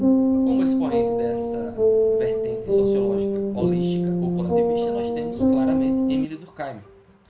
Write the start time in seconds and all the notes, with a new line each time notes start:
0.00 C4
0.90 A#3
1.76 A3
2.67 G3
3.59 F3
4.48 A#3
5.39 C4